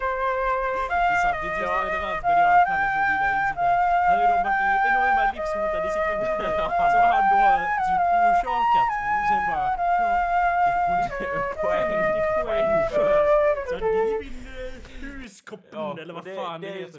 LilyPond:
\new Staff \with { instrumentName = "flute" } { \time 4/4 \tempo 4 = 135 c''2 f''4 dis''4~ | dis''4 f''4 g''2 | f''2 g''2 | dis''2. f''4 |
g''4 gis''8 fis''8 f''4 ais''4 | gis''4. fis''8 f''2~ | f''4 cis''4 dis''2 | e''4 d''4. cis''16 b'16 a'4 | }